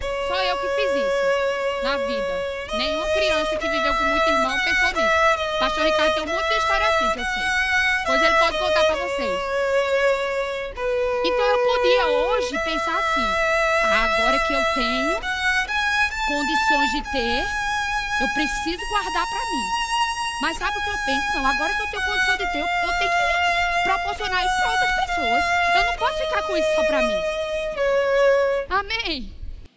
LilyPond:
\new Staff \with { instrumentName = "violin" } { \time 4/4 \tempo 4 = 67 cis''2. dis''4 | e''4 fis''8 e''8 dis''4 e''4 | fis''4 e''8 dis''8 cis''2 | b'2 e''2~ |
e''4 fis''8 gis''8 a''4 gis''4~ | gis''4 ais''2 gis''4~ | gis''8 fis''8 f''2 fis''4 | f''4 dis''2 cis''4 | }